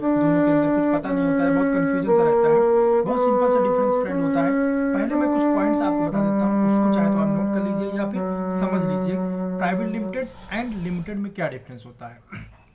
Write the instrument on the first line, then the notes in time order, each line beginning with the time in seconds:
bassoon
0.00 D4
1.02 C#4
2.06 A#3
3.04 B3
4.07 C#4
5.08 D4
6.10 G3
8.13 F#3